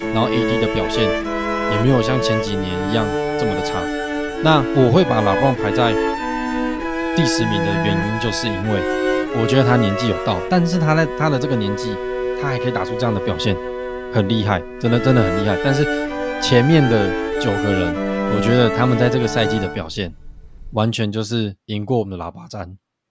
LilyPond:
<<
  \new Staff \with { instrumentName = "violin" } { \time 4/4 \tempo 4 = 97 cis''4. d''8 e''4 cis''4 | fis''1 | gis''4 a''2 gis''4~ | gis''2 fis''4 e''4~ |
e''4 dis''2.~ | dis''1 | e''4 fis''4 g''2 | fis''4 e''2 fis''4 | }
  \new Staff \with { instrumentName = "violin" } { \time 4/4 a'2 b'4 a'4~ | a'1 | b'4 a'4 b'2~ | b'2 c''4 cis''4~ |
cis''4 b'2.~ | b'1 | a'2 b'4 a'4~ | a'4 b'4 a'2 | }
  \new Staff \with { instrumentName = "viola" } { \time 4/4 e'1 | d'2. e'4 | d'4 e'4 b4 e'4~ | e'2 fis'4 gis'4 |
fis'1~ | fis'1 | e'4 d'2 e'4 | d'2 cis'4 a4 | }
  \new Staff \with { instrumentName = "cello" } { \time 4/4 a,4 a4 gis4 a4 | d2 d'4 cis'4 | b4 cis'4 dis'4 e'4 | e4 e'4 dis'4 cis'4 |
ais4 b2.~ | b1 | cis'4 d'4 b4 cis'4 | d'4 g4 a4 d4 | }
>>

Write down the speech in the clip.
然后 AD 的表现 也没有像前几年一样这么的差。那我会把拉布朗排在第十名的原因，就是因为。我觉得他年纪有到，但是他在他的这个年纪，他还可以打出这样的表现，很厉害，真的真的很厉害。但是前面的九个人，我觉得他们在这个赛季的表现，完全就是赢过我们的喇叭战，